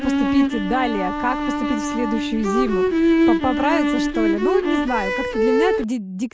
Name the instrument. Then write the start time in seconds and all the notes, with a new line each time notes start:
viola
0.00 C#4
0.49 D4
2.43 G4
2.68 F#4
2.91 E4
3.39 D4
4.14 E4
4.37 F#4
4.64 D4
4.87 B4
5.33 A4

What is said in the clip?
поступить далее, как поступить в следующую зиму, поправиться что ли? Ну, не знаю, как-то для меня это дик